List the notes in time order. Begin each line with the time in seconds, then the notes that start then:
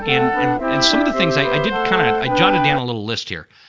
0.00 A3 C4 A4 F#5
0.33 B3 D4
0.58 C4 E4 G4 E5
0.89 D4
1.12 C4 G4 C5
1.42 B3
1.68 A3 A4 F#5
2.24 B3 D4 B4 G5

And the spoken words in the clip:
And and and some of the things I, I did kind of I jotted down a little list here